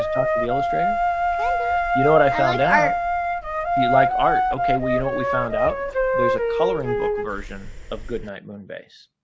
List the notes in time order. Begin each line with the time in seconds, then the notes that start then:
0.00 D#5
0.47 F5
3.42 D#5
3.64 F5
4.08 F#5
4.56 F5
4.79 D#5
5.02 C#5
5.48 D#5
5.69 C#5
5.94 C5
6.37 A#4
6.83 G#4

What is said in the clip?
us to talk to the illustrator? Kind of. You know what I found I, found like out? art. You like art? Okay. Well, you know what we found out? There's a coloring book version of Goodnight Moonbase.